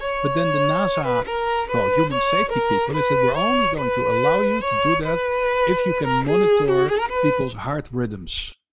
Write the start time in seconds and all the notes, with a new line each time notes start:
0.00 C#5
1.04 B4
1.26 A#4
1.68 B4
2.10 C#5
2.49 A#4
2.93 B4
3.34 C#5
3.77 B4
4.60 C#5
5.03 B4
6.03 A#4
6.27 G#4
6.68 F#4
6.89 G#4
6.98 A#4
7.09 B4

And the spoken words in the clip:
But then the NASA, well, human safety people, they said we're only going to allow you to do that if you can monitor people's heart rhythms